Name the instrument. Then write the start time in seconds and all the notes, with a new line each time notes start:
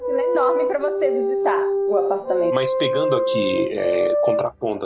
horn
0.00 B4
0.78 G4
2.23 C5
3.76 D5